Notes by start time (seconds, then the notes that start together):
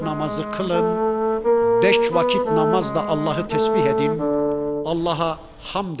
0.00 G#3
0.71 A3
1.43 A#3
2.10 B3
2.44 A3
2.79 G#3
3.49 A3
4.16 D3